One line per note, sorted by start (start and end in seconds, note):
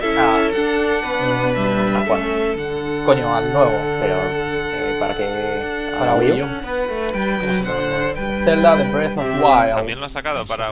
0.00 0.54 C#4
0.00 0.54 E4
0.00 1.02 A4
0.00 0.51 E5
0.51 2.07 D4
0.51 1.03 D4
0.51 1.53 F#5
1.02 1.54 B3
1.02 2.04 B4
1.55 2.05 G3
1.55 2.56 E5
2.05 2.55 A3
2.05 2.57 C#4
2.05 6.62 A4
2.55 5.60 D3
2.55 9.17 D4
2.55 7.13 F#5
5.60 6.36 D4
6.40 6.63 C#4
6.63 6.88 B3
6.63 7.64 B4
6.89 7.13 A3
7.13 7.39 G3
7.13 7.63 G5
7.39 7.64 F#3
7.63 8.17 D3
7.63 8.15 C5
7.63 8.14 F#5
8.15 9.18 G3
8.15 9.17 B4
8.15 9.17 G5
9.17 9.69 C3
9.17 9.68 C4
9.17 9.68 G4
9.17 9.68 E5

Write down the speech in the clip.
O sea, mm, ¿A cuál? coño, al nuevo, Pero, eh, ¿para qué? ¿A para Wii U. ¿Cómo se llama el nuevo? Zelda The Breath of Wild. También lo ha sacado para.